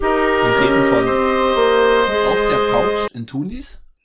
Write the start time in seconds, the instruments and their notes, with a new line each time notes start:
0.00 bassoon D#4, clarinet G4, oboe A#4, flute D#5
0.54 bassoon C#4
1.05 bassoon C4, oboe C5
1.55 bassoon A#3
2.06 bassoon G#3, clarinet G#4